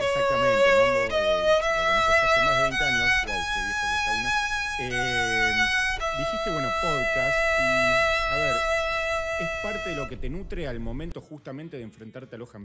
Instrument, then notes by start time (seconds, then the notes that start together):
violin
0.00 C#5
1.10 D#5
1.62 E5
2.71 F#5
3.27 G#5
4.90 F#5
6.00 E5